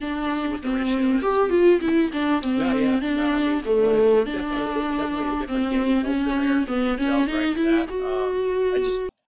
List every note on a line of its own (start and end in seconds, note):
0.01 0.61 D4
0.62 1.21 C4
1.21 1.49 G4
1.49 1.80 F4
1.80 2.11 E4
2.12 2.42 D4
2.42 3.01 C4
3.01 3.62 D4
3.65 4.26 A3
4.26 5.47 D4
5.47 6.04 C4
6.04 6.65 C#4
6.67 6.98 B3
6.98 7.26 C#4
7.26 7.55 D#4
7.55 7.86 E4
7.89 9.09 F#4